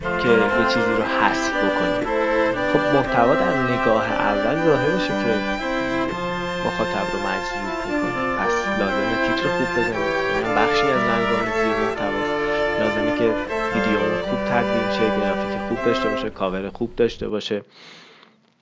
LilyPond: <<
  \new Staff \with { instrumentName = "violin" } { \time 4/4 \tempo 4 = 118 c''2. d''4 | c''4 d''4 e''2 | d''4 g''2. | a''1~ |
a''8 g''2 a''4 g''8~ | g''8 f''4 e''2 d''8~ | d''2~ d''8 e''8 f''8 d''8~ | d''2. e''4 | }
  \new Staff \with { instrumentName = "oboe" } { \time 4/4 f'2 g'2 | a'4 g'2.~ | g'2 b'4 c''4~ | c''2.~ c''8 d''8~ |
d''4. c''2 cis''8~ | cis''8 d''2 cis''4 a'8~ | a'2 b'8 c''4. | b'2. c''4 | }
  \new Staff \with { instrumentName = "cello" } { \time 4/4 a8 ais8 c'8 d'8 e'4 d'4 | e'4 d'4 c'2 | d'2. e'4 | f'1~ |
f'4. e'4 f'4 g'8~ | g'8 a'4 ais'4 a'8 g'8 f'8~ | f'2~ f'8 a'4. | g'1 | }
  \new Staff \with { instrumentName = "bassoon" } { \time 4/4 f8 g8 a8 ais8 c'4 b4 | a4 b4 c'2~ | c'4 b4 g4 c'4 | f2 f'4 e'8 d'8 |
c'8 ais8 g8 c'4 f4 e8~ | e8 d4 g4 a4 d8~ | d4. d'4 a8 g8 f8 | g2. c'4 | }
>>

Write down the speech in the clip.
که یه چیزی رو حذف بکنیم. خب محتوا در نگاه اول ظاهرشه که مخاطب رو مجذوب می‌کنه. پس لازمه تیتر خوب بزنیم. اینم بخشی از رنگامیزی محتواست. لازمه که ویدیومون خوب تدوین شه گرافیک خوب داشته باشه کاور خوب داشته باشه.